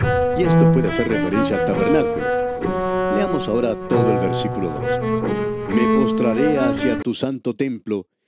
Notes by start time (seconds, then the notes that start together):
0.02 B3
0.44 E3
0.87 E4
1.11 D4
1.31 C#4
1.51 B3
1.76 A#3
2.18 B3
2.64 F#3
3.94 B2
4.82 B3
5.01 A3
5.27 G#3
5.71 A3
6.36 B3
6.55 C#4
6.78 D4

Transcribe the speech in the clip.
y esto puede hacer referencia al tabernáculo. Leamos ahora todo el versículo 2. Me postraré hacia tu santo templo,